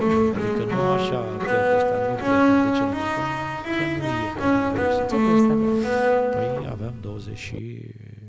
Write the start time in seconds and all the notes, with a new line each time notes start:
0.00 A3
0.37 G#3
0.71 F#3
1.46 B3
2.20 C#4
2.92 D#4
3.64 E4
4.00 D#4
4.38 C#4
4.76 B3
5.11 A3
5.83 B3